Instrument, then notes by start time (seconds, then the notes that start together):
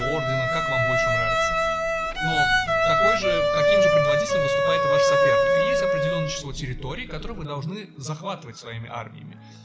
violin
0.00 E5
2.15 F#5
2.67 E5
3.21 D5
4.28 C#5